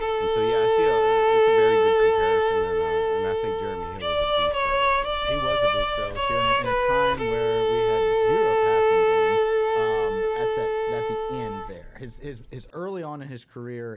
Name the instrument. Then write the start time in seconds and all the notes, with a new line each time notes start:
violin
0.00 A4
4.01 D5
4.53 C#5
5.04 D5
6.15 C#5
6.64 B4
7.18 A4